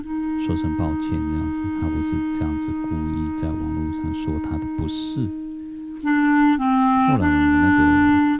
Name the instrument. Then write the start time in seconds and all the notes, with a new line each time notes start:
clarinet
0.00 D#4
6.03 D4
6.57 C4
7.19 D4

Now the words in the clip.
说声抱歉，这样子，他不是这样子故意在网络上说他的不是。后来我那个